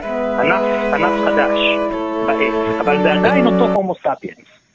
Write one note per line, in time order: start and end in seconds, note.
0.00 1.90 G#3
0.00 0.96 B3
0.00 1.88 B4
0.00 0.94 E5
0.96 2.84 E4
0.96 1.90 D5
1.90 2.83 A3
1.90 3.76 A4
1.90 2.84 C#5
2.83 3.76 F#3
2.83 3.32 D4
2.83 3.76 D5
3.32 3.76 C#4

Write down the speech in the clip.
ענף, ענף חדש בעץ, אבל זה עדיין אותו הומו ספיאנס.